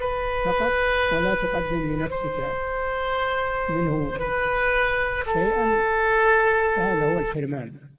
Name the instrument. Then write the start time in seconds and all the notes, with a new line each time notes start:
oboe
0.00 B4
2.10 C5
4.19 B4
5.26 A4